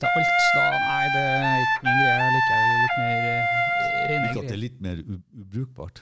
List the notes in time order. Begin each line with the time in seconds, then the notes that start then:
0.03 F5
0.71 G5
1.42 A5
1.84 G5
2.18 A5
2.89 F5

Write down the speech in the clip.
til alt, da nei, det er ikke min greie. Jeg liker litt mer eh, rene Ikke at det er litt mer ubrukbart.